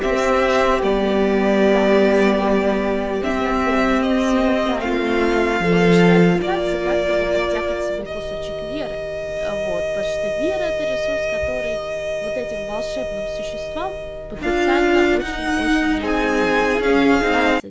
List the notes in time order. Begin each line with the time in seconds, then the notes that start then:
0.00 C4 G4 E5
0.82 G3 B3 D5
3.22 C4 E5
4.02 D#5
4.80 A3 F4 F5
5.60 F3 F4 A4
6.38 A#3 A#4 D5
8.00 D#3 G4 D#5
14.41 D4 F4 F5
15.19 D#4 F#5
16.01 C4 G#4 G#5
16.79 C#4 F5
17.22 C4 D#4